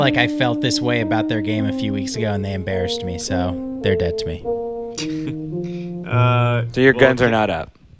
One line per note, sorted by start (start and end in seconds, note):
0.00 0.99 D4
1.00 1.56 D#4
1.56 2.13 C4
2.14 2.69 G#3
2.69 3.26 A#3
3.28 3.81 C4
3.81 4.37 A3
4.44 4.97 A#3
4.97 5.51 D#3
5.51 6.07 F3
6.11 6.67 A#2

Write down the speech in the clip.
like I felt this way about their game a few weeks ago, and they embarrassed me. So they're dead to me. Uh, So your well, guns are not up.